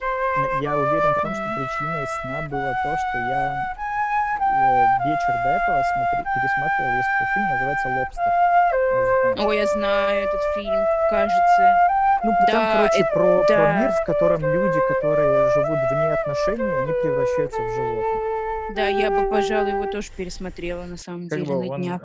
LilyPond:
\new Staff \with { instrumentName = "flute" } { \time 4/4 \tempo 4 = 96 c''4 d''4 e''2 | fis''2 gis''4 g''4 | f''2 g''2~ | g''4 f''4 c''4 d''4~ |
d''4 e''4 f''4 g''8 f''8 | e''4 d''4 e''8 d''8 c''4 | d''4 e''4 d''8 c''8 b'4 | a'2 g'2 | }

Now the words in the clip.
Я уверен в том, что причиной сна было то, что я э, вечер до этого смотри, пересматривал, есть такой фильм, называется «Лобстер». Может, знаешь. Ой, я знаю этот фильм, кажется. Ну, да, там, короче, это- про, про да. мир, в котором люди, которые живут вне отношений, они превращаются в животных. Да, я бы, пожалуй, его тоже пересмотрела на самом Как деле бы на он, днях.